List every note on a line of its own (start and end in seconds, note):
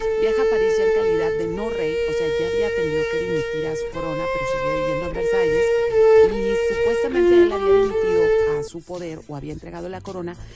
0.00 1.56 A4
1.56 3.93 A#4
3.93 5.11 C5
5.14 5.91 A#4
5.91 6.31 A4
6.32 7.11 A#4
7.12 7.50 F4
7.50 7.89 G4
7.90 8.68 A4